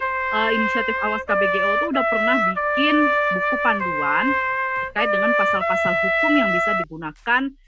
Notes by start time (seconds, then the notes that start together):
0.00 C5
1.27 D5
1.93 E5
2.55 D5
3.80 C5
4.97 D5
5.59 E5